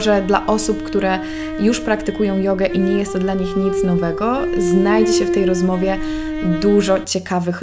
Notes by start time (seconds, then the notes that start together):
0.00 D#4
2.68 F4
3.04 G4
4.36 F4
5.71 D#4